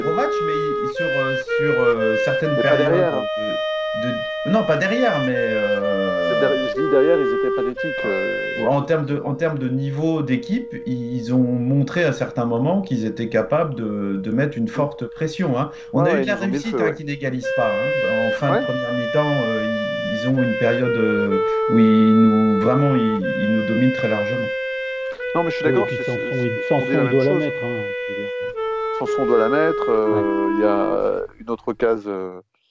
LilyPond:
\new Staff \with { instrumentName = "clarinet" } { \time 4/4 \tempo 4 = 62 gis'4 c''8 ais'8 c''8 d''8 dis''4~ | dis''4 d''8 c''8 d''4 g'4 | c''4 ais'2.~ | ais'1~ |
ais'2 c''4 d''4~ | d''4 c''8 ais'8 a'2 | c''2 b'2~ | b'4. a'8 gis'4 e'4 | }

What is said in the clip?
gros match, mais sur euh, sur euh, certaines périodes. Non, pas derrière, mais. Euh, je dis derrière, ils étaient pathétiques. Euh. En termes de, en termes de niveau d'équipe, ils ont montré à certains moments qu'ils étaient capables de, de, mettre une forte pression. Hein. On a eu de la réussite hein, qui n'égalise pas. Hein. En fin de première mi-temps, euh, ils, ont une période où ils nous, vraiment, ils, nous dominent très largement. Non, mais je suis d'accord. Oui, Sanson, il doit la mettre. je veux dire. Sanson doit la mettre. Il y a une autre case